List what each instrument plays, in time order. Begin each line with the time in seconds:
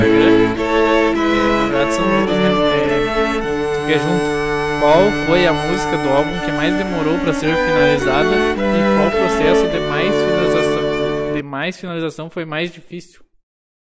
0.00 cello A2, viola C#4, violin E4 A4
0.55 cello A3, viola E4, violin A4 C#5
1.14 cello G#3, violin B4 E5
1.70 cello A3, violin A4 C#5
2.00 cello G3
2.26 cello F#3, viola D4, violin D5
2.56 cello D3
2.87 cello A3, violin E5
3.14 viola C#4
3.41 cello D3, viola D4, violin F#5
6.29 cello D4
6.88 cello C#4
7.42 cello B3, violin B4 G5
7.97 cello A3, violin F#4 F#5
8.55 cello G3, violin B4 E5
9.11 cello A3, viola C#4, violin A4
9.42 violin D5
9.70 cello D3, viola A3, violin F#4